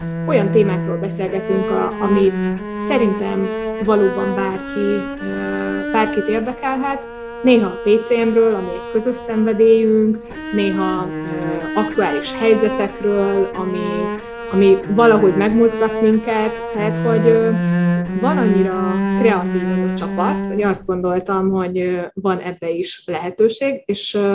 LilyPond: \new Staff \with { instrumentName = "cello" } { \time 4/4 \tempo 4 = 93 e2 a4 gis8 fis8 | gis4 a4 b4 cis'4 | d'2 ais2~ | ais1 |
dis'4 dis4 dis'8 d'8 c'4 | ais4 gis4 ais4 dis4 | a4 ais4 e4 f4 | fis4 g4 fis4 g4 | }